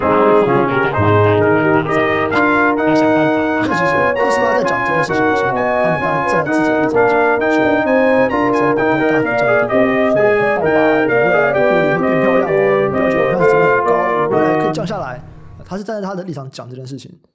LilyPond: <<
  \new Staff \with { instrumentName = "trumpet" } { \time 4/4 \tempo 4 = 130 gis'4. ais'8 c''4 ais'4 | dis''4 f''4 fis''2 | gis''4 ais''4 gis''4 fis''4 | gis''2 fis''4 f''4 |
g''4 gis''4 ais''8 gis''8 g''4 | f''4 dis''4 gis''4 g''4 | f''4 g''4 dis''4 d''4 | dis''4 f''4 d''4 dis''4 | }
  \new Staff \with { instrumentName = "horn" } { \time 4/4 dis'4 f'8 g'8 gis'4. g'8 | ais'1 | cis''2~ cis''8 b'8 ais'4 | dis''4 cis''8 b'8 ais'2~ |
ais'4 c''4 ais'4. dis''8 | d''4 dis''4. d''8 dis''4 | d''2 c''4 b'4 | c''2 ais'2 | }
  \new Staff \with { instrumentName = "trombone" } { \time 4/4 c'4 cis'4 dis'2 | g'4 f'4 dis'2 | f'4 fis'4 f'4 fis'4~ | fis'4 f'4 dis'4 d'4 |
dis'2 f'4 dis'8 ais'8~ | ais'8 gis'8 g'4 gis'4 ais'4~ | ais'8 gis'8 g'2.~ | g'4 f'2 fis'4 | }
  \new Staff \with { instrumentName = "tuba" } { \time 4/4 gis4 cis4 gis,4 dis4 | dis'4 d'4 dis'2 | cis'8 b8 ais8 b8 cis'4 dis'8 cis'8 | b4 cis'4 dis'4 ais4 |
dis'8 d'8 c'4 d'4 dis'4 | ais4 c'4 gis4 dis'4 | ais4 b4 c'4 g4 | c'8 ais8 a4 ais4 dis4 | }
>>